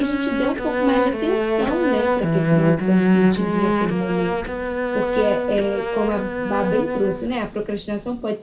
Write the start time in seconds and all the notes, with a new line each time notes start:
0.00 C#4
0.58 B3
1.12 A3
1.68 B3
2.22 E3
2.80 F#3
3.36 G#3
3.89 A#3
4.46 B3
5.59 A#3
6.12 B3